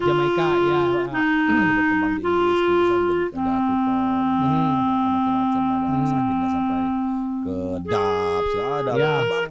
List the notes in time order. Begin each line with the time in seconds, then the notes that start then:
0.00 F4
1.10 D#4
2.21 F4
3.32 C4
7.85 G#4
8.92 A#4